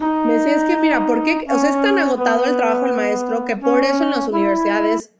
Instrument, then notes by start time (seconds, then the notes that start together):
saxophone
0.00 D#4
1.45 C#4
2.14 B3
3.58 C#4
4.29 E4